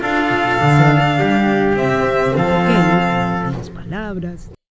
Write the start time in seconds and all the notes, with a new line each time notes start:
0.00 D4 F4 A4 F5
0.58 D3 D4
1.18 G3 G4
1.74 C4 E5
2.35 F3 A4 F5